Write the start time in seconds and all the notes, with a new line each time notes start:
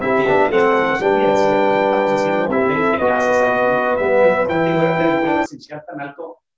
0.00 C4 E4 G4 E5
0.27 B3 D4
0.49 A3 C4 A4 F#5
0.99 G3 D4 B4 G5
2.48 C4 E4 G4 E5
2.74 A4
2.97 B3 F#4 B4 D#5
3.96 G3 B3 E5
4.23 F#3
4.48 E3 E4 G5
4.98 E4
5.25 D4